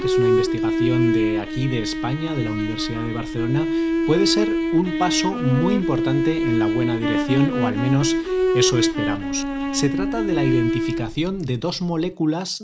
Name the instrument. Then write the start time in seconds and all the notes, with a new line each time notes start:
viola
0.00 F#4
0.46 E4
1.44 D#4
3.36 E4
4.85 D#4
5.31 B3
5.81 E4
7.02 D4
7.25 C#4
7.49 B3
7.74 C#4
8.00 E4
8.25 F#4
8.73 E4
8.94 D4
9.20 C#4
10.15 E4